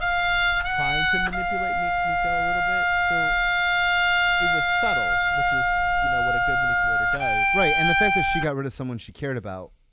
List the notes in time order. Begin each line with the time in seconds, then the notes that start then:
0.00 F5
0.63 F#5
1.32 F5
7.19 G5